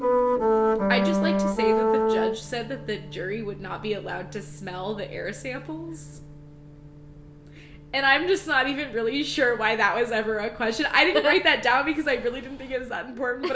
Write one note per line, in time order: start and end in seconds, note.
0.00 0.38 B3
0.38 0.77 A3
0.78 1.55 G3
1.55 2.32 A3
2.32 11.87 D3